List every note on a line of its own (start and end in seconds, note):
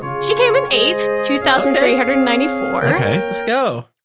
0.00 0.71 C#3
0.00 0.70 F4
0.00 0.69 G#4
0.00 0.71 C#5
0.69 1.41 G#3
0.69 2.80 G#4
0.69 1.39 C5
0.69 1.41 D#5
1.40 2.09 C#4
1.40 3.48 C#5
1.40 2.81 F5
2.09 2.78 C4
2.78 3.48 A#3
2.78 3.48 A#4
2.78 3.48 G5